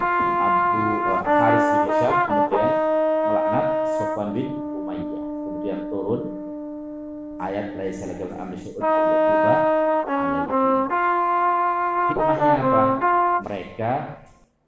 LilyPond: \new Staff \with { instrumentName = "trombone" } { \time 4/4 \tempo 4 = 143 f'2. d'4~ | d'8 dis'8 f'8 d'8 dis'2~ | dis'2 d'2~ | d'1~ |
d'1~ | d'4 dis'2. | cis'4 c'4 f'2~ | f'4 dis'8 d'8 c'4 f'4 | }